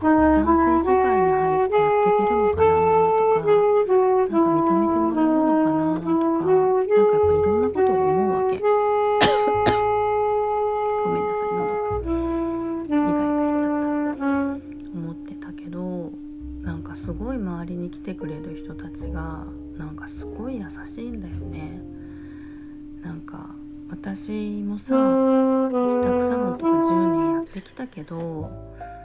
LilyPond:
\new Staff \with { instrumentName = "saxophone" } { \time 4/4 \tempo 4 = 70 dis'8 e'8 fis'4 gis'4 a'4 | gis'8 fis'8 e'4 dis'4 e'8 fis'8 | gis'4 fis'4 gis'2~ | gis'2 e'4 d'4~ |
d'8 cis'8 d'2.~ | d'1~ | d'1~ | d'4 c'4 b4 e'4 | }